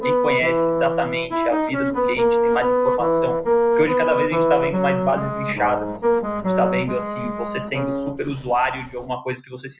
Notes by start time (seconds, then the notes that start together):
0.00 B3
0.41 E3
1.30 E4
1.50 D#4
1.72 C#4
1.94 B3
2.16 A#3
2.60 B3
2.98 E3
3.44 A#3
3.86 B3
4.30 E3
4.71 F#3
5.14 G#3
5.55 G#2
6.01 A#3
6.21 G#3
6.43 F#3
6.86 G#3
7.72 C#3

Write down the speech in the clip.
Quem conhece exatamente a vida do cliente, tem mais informação. Porque hoje, cada vez, a gente está vendo mais bases nichadas. A gente está vendo, assim, você sendo super usuário de alguma coisa que você se